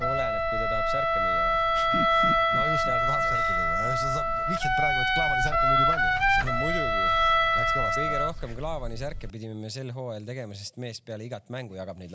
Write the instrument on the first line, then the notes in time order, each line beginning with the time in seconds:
oboe
0.00 E5
4.60 F#5
5.51 E5
5.96 F#5
6.19 G5
6.45 E5